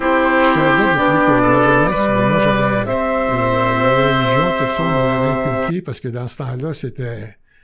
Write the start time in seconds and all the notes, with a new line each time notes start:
0.00 C4 E4 G4 C5
0.96 B3 D4 D5
1.42 A4
1.90 G3 G4 B4
2.85 C4 C5 E5
4.76 C3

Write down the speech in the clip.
Puis j'étais un gars depuis que ma jeunesse, ben moi j'avais euh, la, religion, tout ça, on me l'avait inculqué parce que dans ce temps-là, c'était.